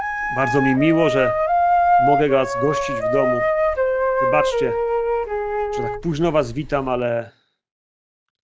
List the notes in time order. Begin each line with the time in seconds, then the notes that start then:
0.00 G#5
0.76 D#5
1.47 F5
2.27 C#5
3.00 D#5
3.76 C5
4.51 A#4
5.26 G#4